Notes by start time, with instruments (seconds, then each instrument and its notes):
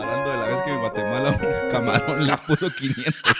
0.00 tuba C#4, trombone F4, horn C#5, trumpet G#5
0.44 tuba F#3, trombone F#4, trumpet A#5
0.69 trombone F4
0.91 tuba G#3, trombone D#4, horn C5, trumpet G#5
1.37 tuba A#3, trombone A#4, horn C#5, trumpet F#5
1.61 tuba C4
1.82 tuba C#4, trombone G#4, trumpet F5